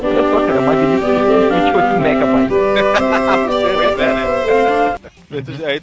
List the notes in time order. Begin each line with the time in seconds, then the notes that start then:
0.00 B3 D4 G4 D5
0.48 C4 E5
0.55 C4
0.99 G3 B3 D5
1.25 A3 C4
1.49 B3 D4 F5
1.72 G3 B3
1.97 C4 E5
2.49 G3 G4 B4 D5
2.97 C4 C5 E5
3.46 B3 D5
3.96 C4 C5 E5
4.24 B3
4.43 A3 F5
4.50 C4
4.67 D4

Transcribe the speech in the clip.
Olha só, cara, magnífico 128 megabytes. Veja você, pois né? Pois é, né?